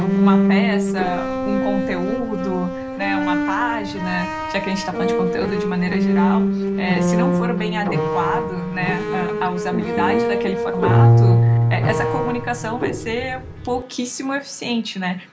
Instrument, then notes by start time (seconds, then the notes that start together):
double bass
0.00 G3
1.03 C4
2.99 D4
3.96 D#4
4.93 A#3
5.43 G#3
5.91 G3
6.89 F3
7.93 D#3
8.86 G#3
9.85 A#3
10.85 A#2
11.83 D#3